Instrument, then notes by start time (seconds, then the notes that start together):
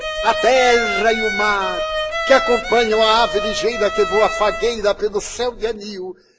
violin
0.00 D#5
0.53 F5
1.04 F#5
1.60 D#5
2.11 E5
2.63 F#5
2.90 E5
3.15 D#5
3.71 E5